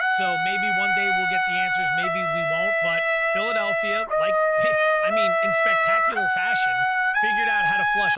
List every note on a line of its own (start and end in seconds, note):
0.00 2.03 F#5
2.03 4.06 E5
4.09 5.09 D#5
5.09 6.11 E5
6.15 7.14 F#5
7.14 8.15 G#5